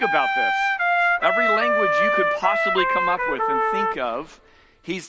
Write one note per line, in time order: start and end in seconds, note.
0.00 0.79 G5
0.79 1.19 F5
1.21 1.60 E5
1.60 2.40 D5
2.42 2.77 E5
2.77 3.17 C5
3.17 3.37 B4
3.38 3.98 A4